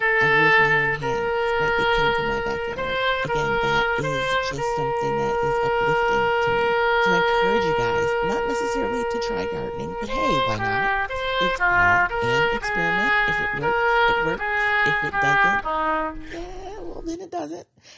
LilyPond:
\new Staff \with { instrumentName = "oboe" } { \time 4/4 \tempo 4 = 119 a'2 ais'2~ | ais'4. c''4 ais'4. | c''4 ais'2.~ | ais'1~ |
ais'1 | c''4 g'4 c''4 f'4 | ais'4 gis'2 ais'4~ | ais'8 gis'4. g'4 dis'4 | }